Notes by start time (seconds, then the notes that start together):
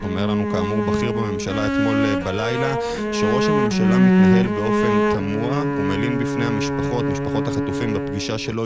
0.00 G#3
1.49 C#4
2.21 A#3
2.97 G#3
3.70 F#3
4.45 G#3
5.19 C#3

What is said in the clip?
אומר לנו כאמור בכיר בממשלה אתמול בלילה, שראש הממשלה מתנהל באופן תמוה ומלין בפני המשפחות, משפחות החטופים בפגישה שלו